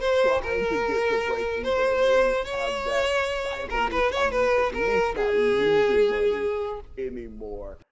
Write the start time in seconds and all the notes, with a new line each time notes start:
0.00 C5
0.43 A#4
1.63 C5
2.45 C#5
3.69 A#4
3.91 B4
4.12 C#5
4.31 B4
4.74 A#4
5.15 G#4